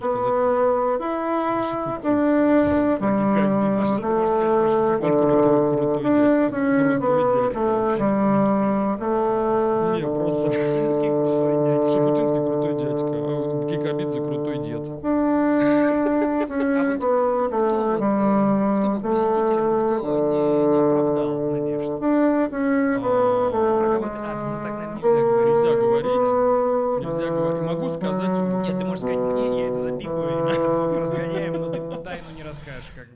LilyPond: \new Staff \with { instrumentName = "bassoon" } { \time 4/4 \tempo 4 = 60 b4 e'4 d'4 g4 | a4 d4 d'8 cis'8 b8 a8 | g4 a4 d2~ | d2. d'4~ |
d'8 cis'8 b8 a8 g4 a4 | d2 d'8 cis'8 b8 a8 | gis4 ais4 b4 e4 | fis4 b,4 e2 | }